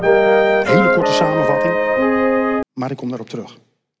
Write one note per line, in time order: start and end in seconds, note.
0.00 0.65 G3
0.00 0.65 A#3
0.00 0.66 D#5
0.00 0.65 G5
0.65 1.96 G#3
0.65 0.98 C4
0.65 2.63 C5
0.65 0.98 F5
1.00 1.33 D4
1.00 2.63 D#5
1.33 1.99 D#4
1.96 2.62 C4
1.96 2.63 G#4